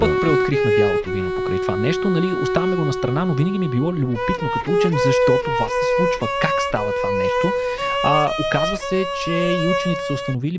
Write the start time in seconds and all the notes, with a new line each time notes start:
0.01 F#4
0.51 G#4
1.06 F#4
4.14 B4
4.38 A#4
4.66 G#4
4.92 B4
5.42 A#4
5.68 B4
6.21 C#5
6.75 B4
7.77 C#5
8.26 D#5
8.80 C#5